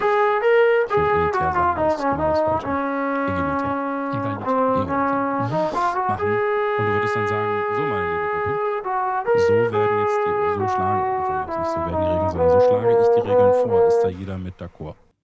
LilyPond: \new Staff \with { instrumentName = "trombone" } { \time 4/4 \tempo 4 = 136 gis'4 ais'4 gis'4 fis'8 f'8 | dis'8 cis'8 dis'4 cis'2~ | cis'2 c'4 cis'4~ | cis'8 dis'8 f'8 fis'8 gis'2~ |
gis'1 | fis'4 ais'4 gis'2 | fis'2 e'4 dis'4 | b4 ais4 b4 ais4 | }